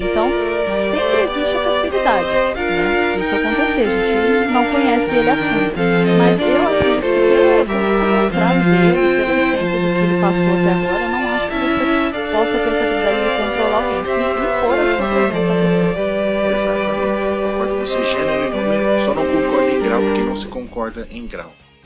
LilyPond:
<<
  \new Staff \with { instrumentName = "violin" } { \time 4/4 \tempo 4 = 94 d''2. dis''4 | f''4 g''4 f''2 | g''4 f''8 dis''8 d''4 c''4 | e''4 f''4 g''4 a''4~ |
a''2. f''4~ | f''2 e''4 f''8 e''8 | d''1 | dis''4 d''4 c''4 ais'4 | }
  \new Staff \with { instrumentName = "violin" } { \time 4/4 ais'4. c''8 d''4 c''4 | ais'2 a'4 ais'4~ | ais'4 a'4 f'8 g'8 a'4 | ais'4 c''2.~ |
c''4. d''8 e''4 d''4~ | d''2 c''2~ | c''4 b'2. | c''4 b'4 g'2 | }
  \new Staff \with { instrumentName = "viola" } { \time 4/4 f'4 g'2. | f'4 dis'8 d'8 c'4 d'4 | dis'8 d'8 c'4 d'8 dis'8 f'4 | g'4 c'8 f'4 e'8 f'4~ |
f'2 e'4 a'4~ | a'4 g'2 f'8 g'8 | a'4 g'2.~ | g'2 dis'4 d'4 | }
  \new Staff \with { instrumentName = "cello" } { \time 4/4 ais8 a8 g8 a8 b4 c'4 | d'4 dis'4 f'4 ais4 | dis4 f4 ais4 a4 | g4 f4 c'4 f4~ |
f4 f'4 cis'4 d'4~ | d'8 c'8 b4 c'8 b8 a8 g8 | f4 g2. | c'4 g4 c'4 g4 | }
>>